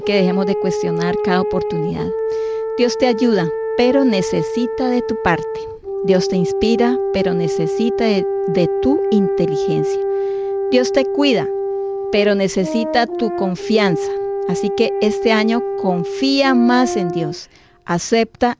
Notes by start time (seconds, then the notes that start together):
0.00 G#4
1.95 A4
5.83 G4
12.59 D#4
13.07 F4
13.57 G4
16.43 F4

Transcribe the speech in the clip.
que dejemos de cuestionar cada oportunidad. Dios te ayuda, pero necesita de tu parte. Dios te inspira, pero necesita de, tu inteligencia. Dios te cuida, pero necesita tu confianza. Así que este año confía más en Dios, acepta